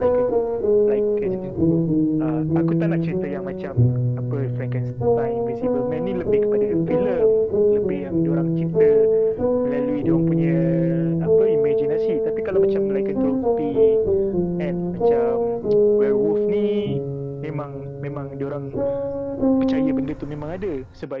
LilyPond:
\new Staff \with { instrumentName = "tuba" } { \time 4/4 \tempo 4 = 96 b8 ais8 gis4 fis8 e8 dis4 | e4 fis4 b,2 | ais4 b4 gis8. e16 b8 a8 | gis8 fis8 e4 a4 b4 |
e2 a2 | g4 c'8 ais8 a8 g8 f4 | ais4 gis2 cis4~ | cis2 cis'4 c'4 | }